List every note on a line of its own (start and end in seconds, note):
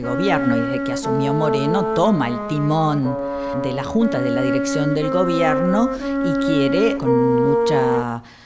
0.02 1.02 C#4
1.02 2.01 A3
2.01 3.01 G#3
3.02 3.99 C#3
3.99 4.99 C#4
5.00 5.99 C4
5.99 6.99 C#4
7.04 8.03 A#3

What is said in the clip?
y Gobierno, y desde que asumió Moreno toma el timón de la Junta, de la dirección del gobierno, y quiere con mucha